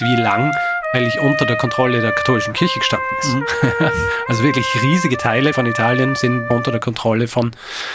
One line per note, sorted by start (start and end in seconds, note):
0.00 0.81 F5
0.81 1.66 D#5
1.66 2.52 D5
2.56 3.40 C5
3.40 4.25 A#4
4.25 5.10 C5
5.12 6.84 D5